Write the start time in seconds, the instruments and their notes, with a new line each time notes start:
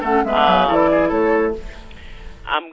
0.00 bassoon A3, clarinet C#4, oboe A4, flute F#5
0.24 bassoon G#3, clarinet B3, oboe B4, flute E5
0.46 bassoon F#3
0.66 bassoon E3, clarinet E4, oboe A4, flute D5
0.91 oboe G#4
1.08 bassoon A3, oboe A4, flute C#5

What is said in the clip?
Um, I'm